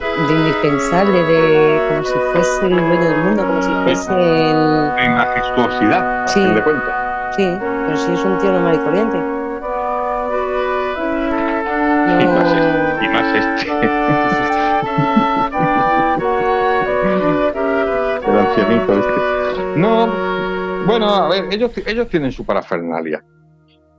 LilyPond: <<
  \new Staff \with { instrumentName = "flute" } { \time 4/4 \tempo 4 = 89 e''2~ e''16 fis''16 e''8 dis''4 | cis''4. dis''2~ dis''8~ | dis''2.~ dis''16 cis''8.~ | cis''2~ cis''16 d''4.~ d''16~ |
d''16 e''4 fis''4 g''4.~ g''16~ | g''16 fis''4~ fis''16 g''8 a''4 g''4 | fis''4 d''4 e''4 fis''8 e''8 | d''4 cis''2. | }
  \new Staff \with { instrumentName = "oboe" } { \time 4/4 b'4 cis''2 b'4 | gis'4 ais'4 fis'2~ | fis'1~ | fis'2.~ fis'16 b'8.~ |
b'8. a'4. b'4 a'8.~ | a'16 d''4.~ d''16 e''4 d''4 | cis''4. b'8 ais'8 b'8 cis''4 | b'4 ais'2. | }
  \new Staff \with { instrumentName = "clarinet" } { \time 4/4 gis'2 fis'2 | e'8 dis'8 cis'4 b2~ | b2.~ b16 cis'8.~ | cis'2~ cis'16 b4 fis'8.~ |
fis'16 e'4 d'2 e'8.~ | e'16 a'2~ a'8. d'8 e'8 | fis'2 g'4 fis'4~ | fis'1 | }
  \new Staff \with { instrumentName = "bassoon" } { \time 4/4 e'8 dis'8 cis'8 b8 ais4 b4 | e4 fis4 b,2~ | b,2.~ b,16 ais8.~ | ais2~ ais16 b4.~ b16~ |
b16 cis'4 d'4 b4 cis'8.~ | cis'16 d'4.~ d'16 cis'4 b4 | ais4 b8 d'8 cis'8 b8 ais8 fis8 | b4 fis2. | }
>>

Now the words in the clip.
de indispensable, de como si fuese el dueño del mundo, como si fuese el De majestuosidad, a Sí. fin de cuentas. sí, pero si es un tío normal y corriente. Y más No, Y más este, el ancianito este. No, bueno, a ver, ellos, ellos tienen su parafernalia.